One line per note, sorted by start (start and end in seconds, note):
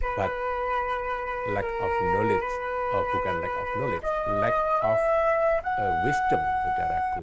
0.01 1.61 B4
1.61 2.40 A#4
2.40 4.00 B4
4.02 4.81 D#5
4.81 5.61 E5
5.63 7.19 F#5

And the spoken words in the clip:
but lack of knowledge oh, bukan lack of knowledge lack of uh, wisdom saudaraku.